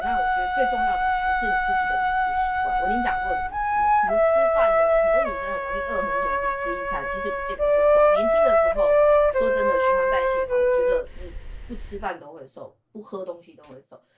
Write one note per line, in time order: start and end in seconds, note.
0.00 3.50 F#5
3.51 4.08 G#5
4.08 5.24 E5
5.24 7.57 C#5
7.58 8.15 D5
8.15 8.74 E5
8.74 9.33 D5
9.33 10.47 C5
10.47 11.05 B4